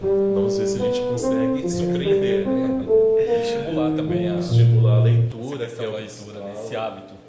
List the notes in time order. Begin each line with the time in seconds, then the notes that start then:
0.01 G3
0.79 B3
1.22 C4
1.62 F3
2.04 G3
2.44 C4
2.87 A3
3.26 A#3
3.67 D#3
4.08 F3
4.49 A#2